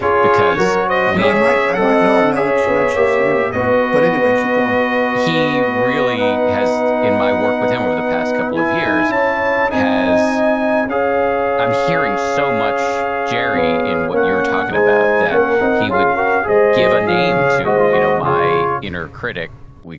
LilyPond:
<<
  \new Staff \with { instrumentName = "trumpet" } { \time 4/4 \tempo 4 = 102 cis''4. dis''8 e''4 fis''4 | e''2 dis''2~ | dis''2~ dis''8 fis''4.~ | fis''2~ fis''8 gis''4 a''8~ |
a''8 gis''2 f''4.~ | f''1 | fis''4 gis''4 fis''4 f''4 | dis''4 f''4 dis''4 cis''4 | }
  \new Staff \with { instrumentName = "horn" } { \time 4/4 gis'4 ais'8 c''8 cis''4 dis''4 | cis''2 b'2~ | b'1~ | b'2.~ b'8 cis''8~ |
cis''8 dis''2 cis''4.~ | cis''1~ | cis''4 c''4 ais'4 gis'8 ais'8 | c''4 cis''4 c''4 gis'4 | }
  \new Staff \with { instrumentName = "trombone" } { \time 4/4 f'4 fis'4 gis'4 a'4 | gis'4 g'4 fis'2~ | fis'2~ fis'8 dis'4.~ | dis'2~ dis'8 e'4.~ |
e'8 dis'2 gis'4.~ | gis'1 | cis'4 dis'4 cis'8 dis'8 f'8 fis'8 | gis'2 fis'16 f'16 fis'8 f'4 | }
  \new Staff \with { instrumentName = "tuba" } { \time 4/4 cis'4 fis4 cis'4 c'4 | cis'8 b8 ais4 b2~ | b1~ | b2~ b8 e'8 dis'8 cis'8~ |
cis'8 c'2 cis'4.~ | cis'2. b4 | ais4 gis4 ais8 c'8 cis'4 | gis8 fis8 f8 cis8 gis4 cis4 | }
>>